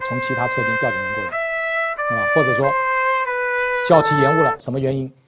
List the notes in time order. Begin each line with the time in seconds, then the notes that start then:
0.00 C5
1.31 E5
1.97 D5
2.63 C5
3.25 B4
3.92 A4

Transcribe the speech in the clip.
从其他车间调点人过来，那么或者说，交期延误了，什么原因？